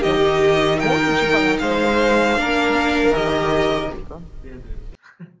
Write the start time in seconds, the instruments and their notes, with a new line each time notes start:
0.00 cello D#3, viola D#4, violin G4 D#5
0.79 violin A#4 G5
1.58 cello G#3, violin C5 F5
2.37 cello A#3, viola D4, violin A#4
3.12 cello D#3, viola G4, violin D#5